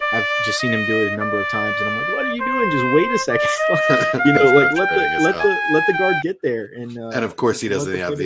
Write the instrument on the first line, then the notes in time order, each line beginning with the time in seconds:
trumpet
0.00 D5
0.58 D#5
1.19 D5
2.39 C5
3.28 D5
3.56 D#5
4.18 F5
4.75 G5
5.38 G#5
5.93 G5